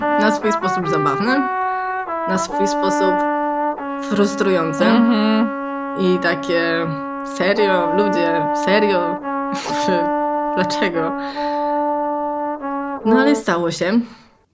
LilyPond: \new Staff \with { instrumentName = "trombone" } { \time 4/4 \tempo 4 = 143 d'4 e'8 fis'8 g'4 fis'4~ | fis'4 e'4 d'2~ | d'4 cis'2.~ | cis'1~ |
cis'2 d'2~ | d'2 cis'4 d'4~ | d'2 cis'4 d'4~ | d'2 cis'4 a4 | }